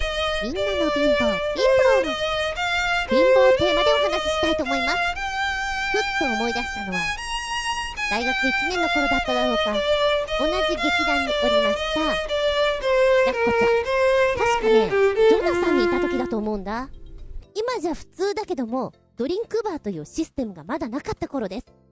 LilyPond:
\new Staff \with { instrumentName = "violin" } { \time 4/4 \tempo 4 = 117 dis''4 d''2 c''4 | dis''4 f''4 c''4 d''4 | dis''4 f''4 g''2~ | g''4. gis''8 ais''4. gis''8 |
g''4 f''4 dis''4 d''4 | dis''4 f''4 d''4 dis''4 | d''4 c''4 ais'4 c''4 | ais'8 a'8 g'8 a'8 f'2 | }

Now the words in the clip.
みんなの貧乏貧乏貧乏テーマでお話ししたいと思います。ふっと思い出したのは、大学1年の頃だっただろうか。同じ劇団におりました、やっこちゃん。確かね、ジョナサンにいた時だと思うんだ。今じゃ普通だけども、ドリンクバーというシステムがまだなかった頃です。